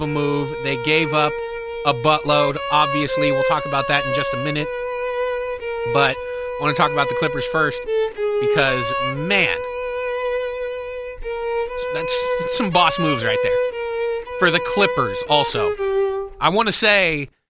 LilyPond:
\new Staff \with { instrumentName = "violin" } { \time 4/4 \tempo 4 = 118 ais'1~ | ais'8 c''8 cis''4 c''4 cis''4~ | cis''4 b'2 ais'4 | b'2.~ b'8 a'8 |
gis'4 cis''4 b'2~ | b'2 ais'4 b'4~ | b'4 cis''4 b'4 ais'4 | b'2 ais'8 gis'8 g'4 | }